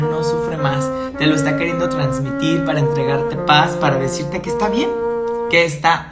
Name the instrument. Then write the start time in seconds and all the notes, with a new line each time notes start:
bassoon
0.00 A#3
0.56 C4
1.13 C#4
1.67 C4
2.22 C#4
2.79 A#3
3.33 F3
4.44 A#3